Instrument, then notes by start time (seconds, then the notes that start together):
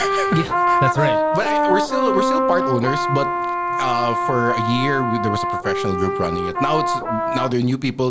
trombone
0.00 G4
0.50 F4
0.95 D#4
1.43 D4
1.88 C4
2.84 F4
5.63 G4
6.54 F4
7.04 E4